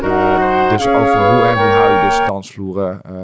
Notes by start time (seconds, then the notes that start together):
0.00 D#4 F#4 A#4
0.07 F#5
0.40 C5
0.77 C#4 G#4 C#5 F5
1.16 B3
1.54 A#3 A#4 G5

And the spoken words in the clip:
ehm, dus over hoe, hè, hoe hou je dus dansvloeren